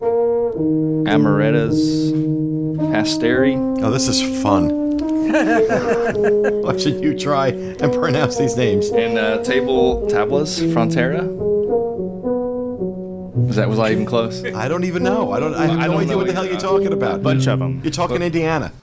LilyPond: \new Staff \with { instrumentName = "tuba" } { \time 4/4 \tempo 4 = 108 ais4 dis4 d4 dis4~ | dis4 dis'4 c'2 | d'4 dis'4 a16 b16 ais8 gis4 | fis2 b4 ais8 gis8 |
ais4 b8 ais8 gis8 fis8 e4 | fis8 gis8 ais8 fis8 b4 fis4 | b,4 fis2 b4 | e4 fis4 g4 c4 | }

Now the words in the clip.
Amaretta's, Pasteri, Oh, this is fun. Watching you try and pronounce these names. and uh, Table Tablas Frontera. Was that was I even close? I don't even know. I don't. I have I no idea what the hell either. you're talking about. Bunch of them. You're talking Indiana.